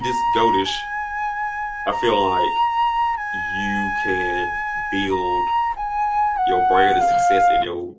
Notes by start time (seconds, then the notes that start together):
0.00 A#5
0.64 G#5
1.90 A#5
3.17 G#5
5.10 A#5
5.76 G#5
6.37 F#5
7.00 F5